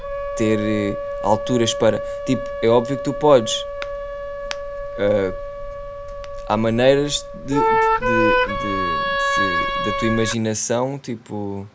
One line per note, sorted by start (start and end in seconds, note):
0.00 7.50 C#5
7.51 7.98 A4
8.01 8.47 B4
8.47 10.35 C#5